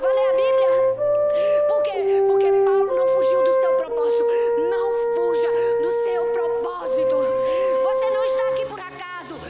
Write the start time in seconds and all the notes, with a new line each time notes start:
0.00 C5
0.97 D5
1.94 G4
2.88 C5
3.88 A#4
6.81 C5